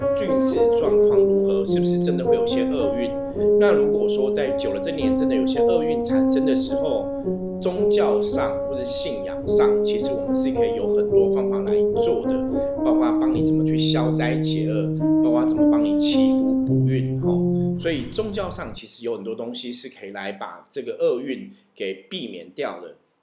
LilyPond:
\new Staff \with { instrumentName = "tuba" } { \time 4/4 \tempo 4 = 108 cis'8 c'8 ais8 gis8 g4 f4 | ais8 c'8 cis'4 gis2 | cis'4 c'4 ais4 c'4 | cis'4 fis4 gis4 cis'4~ |
cis'4 gis4 cis'8 c'8 ais8 gis8 | g4 gis8 ais8 c'8 cis'8 dis'4 | dis2. dis'4 | d'4 c'4 c4 f4 | }